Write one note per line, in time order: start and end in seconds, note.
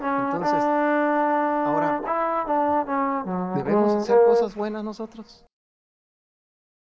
0.00 0.40 C#4
0.41 2.02 D4
2.06 2.46 E4
2.46 2.86 D4
2.86 3.25 C#4
3.25 3.65 F#3
3.67 4.07 G#3
4.07 4.47 A#3